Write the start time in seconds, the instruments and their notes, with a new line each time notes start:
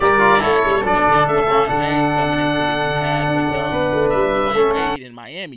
0.00 tuba G3, trombone G4, flute A#4, oboe D5
0.19 trombone F4
0.39 tuba A3, trombone E4, flute A4, oboe C#5
0.64 tuba G3
0.83 tuba F#3, trombone D4, oboe D5
1.06 tuba D3
1.26 tuba A3, oboe E5
1.49 trombone C#4
1.67 tuba D3, trombone D4, oboe F#5
3.27 tuba D4
3.48 tuba C#4
3.70 tuba B3, flute B4
3.93 tuba A3
4.09 tuba G3, oboe E5
4.53 tuba A3, trombone C#4, flute A4
4.76 oboe F#5